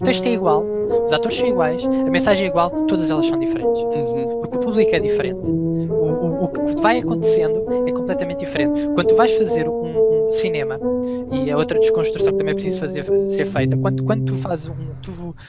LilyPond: \new Staff \with { instrumentName = "tuba" } { \time 4/4 \tempo 4 = 133 fis4 gis4 ais4 b4 | c'4 cis'4 dis'4 e'4 | ais2 b8 a8 gis8 fis8 | e4 a8 b8 cis'8 d'8 e'8 e8 |
a4 b4 cis'4 d'4 | a4 ais4 a2 | b4 c'8 b8 a4 g4 | fis4 g4 c2 | }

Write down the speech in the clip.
texto é igual, os atores são iguais, a mensagem é igual, todas elas são diferentes. Uhum. Porque o público é diferente. O, o, o, que vai acontecendo é completamente diferente. Quando tu vais fazer um, um, cinema, e é outra desconstrução que também é preciso fazer, ser feita, quando, quando tu fazes um, tu